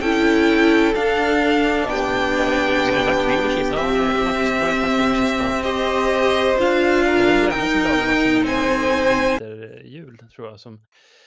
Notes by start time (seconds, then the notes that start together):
0.00 C#4 E4 A4 G5
0.94 D4 F5
1.88 B3 G4 G5
3.75 C4 E5
5.62 G4 C5 D#5
6.58 D4 F4 F5
7.05 A#4
7.49 D#4 G5
8.42 C4 C5 G#5